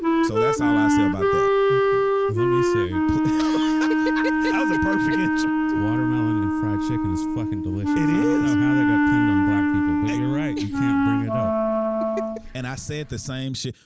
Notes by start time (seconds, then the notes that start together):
0.00 E4
0.31 A4
0.57 D4
1.17 G4
2.33 F4
2.88 D#4
7.81 D4
10.69 C#4
11.24 A3